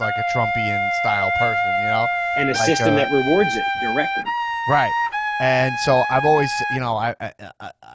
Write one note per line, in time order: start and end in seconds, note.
0.00 2.54 F5
2.54 4.23 G5
4.25 5.09 A#5
5.11 6.78 G#5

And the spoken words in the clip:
like a Trumpian style person, you know? and a like, system uh, that rewards it directly. Right. And so I've always, you know, I, I, I